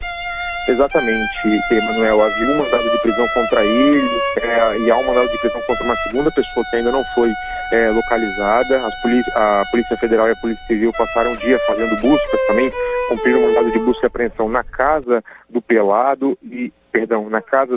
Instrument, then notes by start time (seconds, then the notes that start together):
violin
0.01 F5
0.90 G5
1.34 F5
2.18 E5
2.60 D5
3.07 E5
3.50 D5
3.93 C#5
4.38 D5
5.69 E5
6.14 F#5
10.92 E5
11.39 D5
11.78 E5
12.05 D5
12.26 C5
12.72 B4
13.15 A4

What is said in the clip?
Exatamente, Emanuel. Havia um mandado de prisão contra ele é, e há um mandado de prisão contra uma segunda pessoa que ainda não foi é, localizada. a Polícia Federal e a Polícia Civil passaram o dia fazendo buscas também, cumpriram um mandado de busca e apreensão na casa do Pelado e, perdão, na casa